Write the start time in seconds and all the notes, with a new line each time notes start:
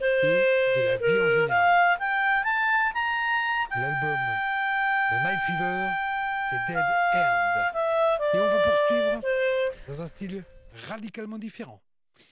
0.00 C5
1.00 A#4
1.48 F5
1.98 G5
2.43 A5
2.93 A#5
3.70 G5
6.74 F5
7.72 E5
8.18 D5
9.22 C5